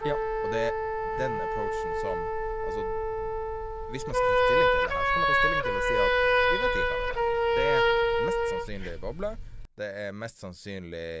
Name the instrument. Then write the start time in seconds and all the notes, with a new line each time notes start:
oboe
0.00 A4
4.12 B4
4.89 C#5
5.63 B4
7.15 A#4